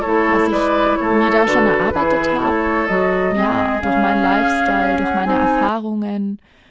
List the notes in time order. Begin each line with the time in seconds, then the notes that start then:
0.00 A3 E4 A4 C#5
0.50 G#3 B4 D5
0.96 A3 A4 C#5
1.45 D3 F#4 B4
1.93 E3 E4 G#4
2.40 A3 A4 C#5
2.86 F#3 F#4 D#5
3.32 G#3 C4 G#4
3.81 C#3 C#4 F5
4.77 C#4
5.01 F#5
5.23 C4 D#4 G#5